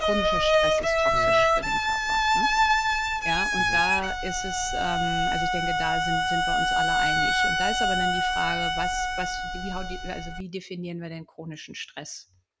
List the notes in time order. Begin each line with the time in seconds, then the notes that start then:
0.00 D#5
0.83 E5
1.62 A5
3.21 G#5
4.02 F#5